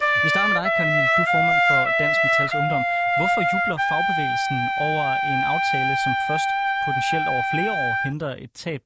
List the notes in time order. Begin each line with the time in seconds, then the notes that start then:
0.00 D5
0.64 E5
1.26 F5
1.86 E5
2.50 F5
3.76 G5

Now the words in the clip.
Vi starter med dig, Karl Emil. Du er formand for Dansk Metals Ungdom. Hvorfor jubler fagbevægelsen over en aftale, som først potentielt over flere år henter et tab,